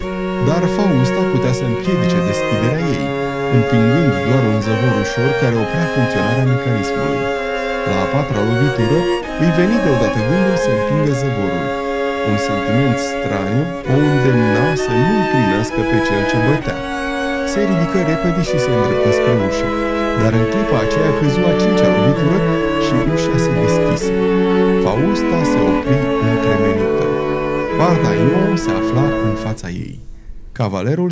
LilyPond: <<
  \new Staff \with { instrumentName = "violin" } { \time 4/4 \tempo 4 = 65 cis''2 dis''4 f''4~ | f''4 g''4 gis''4 f''4~ | f''4 fis''8 ais''8 gis''2 | f''2. fis''8 gis''8 |
a''4 gis''4 fis''4 e''4 | d''4 e''4 cis''4 d''4 | cis''4 b'4 a'4 b'4 | cis''4 b'2 cis''4 | }
  \new Staff \with { instrumentName = "violin" } { \time 4/4 ais'2 c''4 cis''4~ | cis''2 dis''4 cis''4~ | cis''2 dis''8 cis''8 c''4 | cis''2. b'4 |
dis''4 b'4 cis''2 | b'2 a'2~ | a'4 gis'4 fis'4 e'8 d'8 | cis'4 fis'4 e'2 | }
  \new Staff \with { instrumentName = "viola" } { \time 4/4 fis'2. gis'4~ | gis'4 ais'4 gis'2~ | gis'4 fis'8 f'8 dis'4 gis'4~ | gis'2. fis'4~ |
fis'4 e'8 dis'8 cis'2 | fis'4 e'2 d'4 | e'4. d'8 cis'4 b4 | a2 gis4 e4 | }
  \new Staff \with { instrumentName = "cello" } { \time 4/4 fis2 f8 dis8 cis4 | cis'4 c'8 ais8 c'4 cis'4 | c'4 ais4 c'4 ais8 gis8 | cis'2. d'4 |
dis'4 e'4 ais2 | b8 a8 gis4 a8 gis8 fis4 | e8 d8 e4 fis4 gis4 | a4 d4 e4 a,4 | }
>>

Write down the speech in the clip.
Dar Fausta putea să împiedice deschiderea ei, împingând doar un zăvor ușor care oprea funcționarea mecanismului. La a patra lovitură, îi veni deodată gândul să împingă zăvorul. Un sentiment straniu o îndemna să nu-l primească pe cel ce bătea. Se ridică repede și se îndreptă spre ușă, dar în clipa aceea căzu a cincea lovitură și ușa se deschise. Fausta se opri încremenită. Pardaion se afla în fața ei. Cavalerul